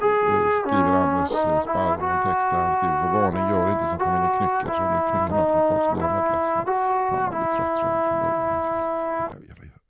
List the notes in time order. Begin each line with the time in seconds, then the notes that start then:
0.00 G#4
0.64 C#4
1.32 D#4
1.65 E4
2.00 F#4
3.32 E4
3.99 F#4
4.67 E4
5.30 D#4
6.00 E4
6.66 F#4
7.31 E4